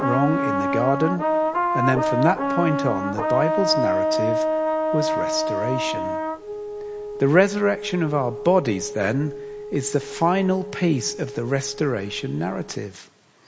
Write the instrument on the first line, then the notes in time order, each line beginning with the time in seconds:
trombone
0.00 C#4
1.19 D#4
1.54 F4
1.96 D#4
2.37 C#4
3.19 D#4
6.39 G#4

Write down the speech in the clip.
wrong in the garden, and then from that point on, the Bible's narrative was restoration. The resurrection of our bodies, then, is the final piece of the restoration narrative.